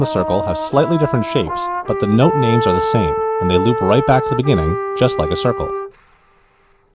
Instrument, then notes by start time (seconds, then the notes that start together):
trombone
0.00 D#4
0.71 E4
1.47 F4
1.85 G4
2.21 A4
4.42 G4